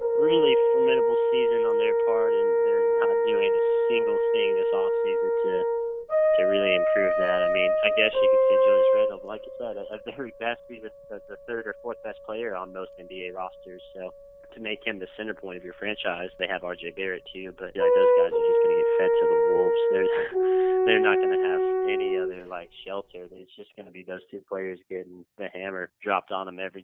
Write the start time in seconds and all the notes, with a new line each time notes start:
0.00 A#4
6.09 D#5
8.13 C5
9.12 C#5
17.78 B4
18.31 A#4
20.31 F#4